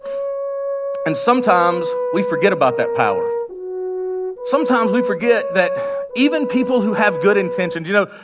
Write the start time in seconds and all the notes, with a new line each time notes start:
0.00 C#5
1.30 B4
2.60 A#4
3.49 F#4
4.36 B4
5.20 C#5
6.09 B4